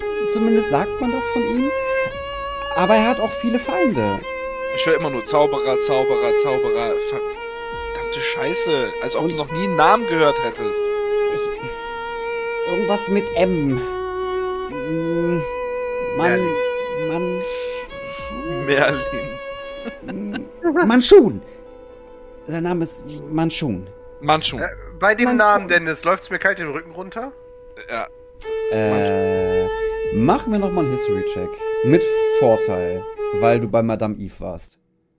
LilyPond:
\new Staff \with { instrumentName = "violin" } { \time 4/4 \tempo 4 = 57 gis'4 ais'8 c''8 cis''4. c''16 ais'16 | c''4 gis'2 ais'4~ | ais'4 b'8 ais'8 gis'4 ais'4~ | ais'4 fis'4 b'2~ |
b'4 cis''2 b'4~ | b'1~ | b'2. a'4~ | a'4 gis'4 a'4. gis'8 | }